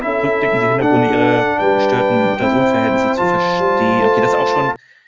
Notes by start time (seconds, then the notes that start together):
0.00 C#4 E4 A4 E5
0.80 D4 F#5
1.58 G3 B4 G5
2.39 C4 E4 C5
3.17 F3 F4 A5
3.58 G3
3.97 A3